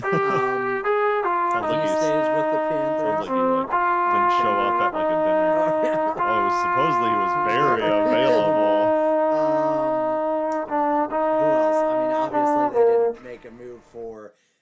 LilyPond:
\new Staff \with { instrumentName = "trombone" } { \time 4/4 \tempo 4 = 146 g'2 gis'4 f'4 | dis'1 | c'4 f'2. | dis'2. f'4~ |
f'2. dis'4~ | dis'1~ | dis'2 d'4 dis'4~ | dis'2 d'4 ais4 | }